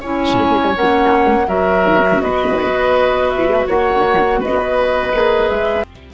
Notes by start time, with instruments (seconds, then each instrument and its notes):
0.00 bassoon C#4, clarinet E4, oboe C#5, flute G#5
0.73 bassoon A#3, clarinet C#4, flute F#5
1.46 bassoon F#3, clarinet F#4, oboe A#4, flute E5
2.20 bassoon B3, oboe B4, flute D#5
3.29 flute E5
3.66 bassoon A#3, oboe C#5, flute F#5
4.39 bassoon B3, oboe B4, flute D#5
5.13 bassoon A#3, clarinet G#4
5.49 bassoon G#3, flute E5